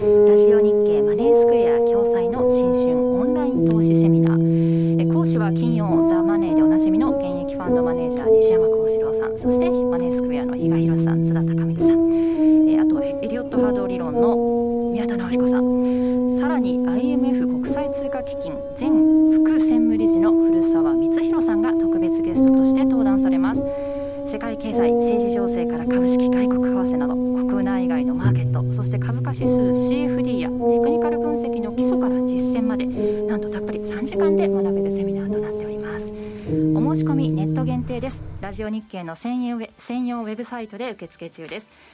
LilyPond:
\new Staff \with { instrumentName = "tuba" } { \time 4/4 \tempo 4 = 51 gis4 ais4 b4 e4~ | e4 e'8 dis'8 cis'8 b8 a4 | b4 e4 e'8 dis'8 cis'8 b8 | ais4 b2 cis'4 |
dis'4 e'2 c'4 | cis'4 ais4 b2 | b,4 b4 ais4 b4 | gis4 g4 gis4 dis4 | }